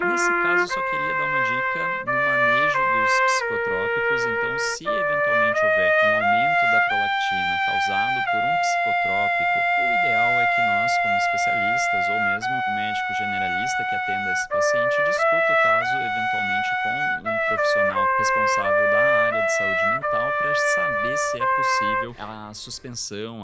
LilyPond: \new Staff \with { instrumentName = "trumpet" } { \time 4/4 \tempo 4 = 87 f'4 c''2 d''4 | c''4 ais'2 d''4 | dis''4 f''4 g''2 | f''1~ |
f''2 fis''2~ | fis''4 d''4 e''4 fis''4~ | fis''4 e''8 d''8 c''4 d''4 | e''4 d''2 c''4 | }